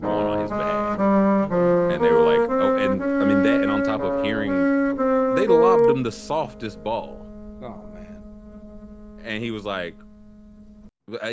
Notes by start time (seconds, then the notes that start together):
0.02 G#2
0.49 G#3
0.97 G3
1.50 F3
1.98 A#3
2.47 C4
2.98 C#4
3.97 C#3
4.45 C#4
4.97 C4
5.46 A#3
5.94 G#3